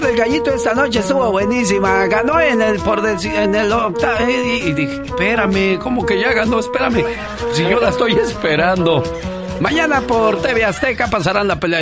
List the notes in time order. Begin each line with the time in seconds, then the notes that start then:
0.00 A#3
0.93 F#3
1.38 B3
1.85 A#3
2.32 B3
2.77 E4
3.23 D#4
3.71 G#3
3.92 A#3
4.15 B3
4.59 C#4
5.09 B3
5.31 A3
5.53 G#3
6.00 A#3
6.45 B3
6.93 A#3
7.15 G#3
7.38 A#3
7.84 B3
8.08 A#3
8.32 G#3
8.55 F#3
8.76 E3
9.21 F#3
9.70 B2
10.17 E3